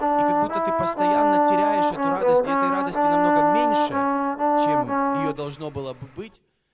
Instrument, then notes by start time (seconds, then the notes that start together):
trombone
0.00 D4
0.49 E4
0.96 D4
1.94 C#4
2.19 B3
2.44 C#4
2.94 D4
3.90 C#4
4.37 D4
4.86 C#4